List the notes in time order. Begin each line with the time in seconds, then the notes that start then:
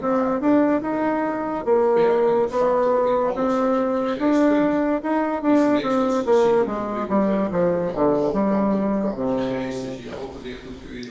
0.00 C4
0.40 D4
0.81 D#4
1.65 A#3
2.50 B3
3.34 C4
4.18 D4
5.02 D#4
5.42 D4
5.82 C4
6.25 A#3
6.65 G#3
7.08 G3
7.50 F3
7.95 D3
8.33 G3
9.14 C3